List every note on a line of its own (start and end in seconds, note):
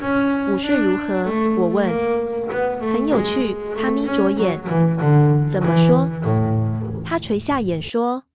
0.00 0.62 C#4
0.62 1.25 D4
1.25 1.86 A3
1.86 2.49 A#3
2.51 2.81 B3
2.81 3.12 A3
3.14 3.76 G#3
3.76 4.05 A3
4.05 4.36 C#4
4.37 4.68 F#3
4.69 5.00 E3
5.01 5.63 D3
5.64 6.24 E3
6.24 6.86 A2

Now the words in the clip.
午睡如何？我问。很有趣。他眯着眼。怎么说？他垂下眼说。